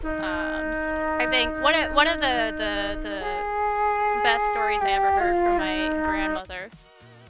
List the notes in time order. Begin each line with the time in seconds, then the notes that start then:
0.03 D#4
3.21 G#4
4.80 G4
5.20 F4
5.58 D#4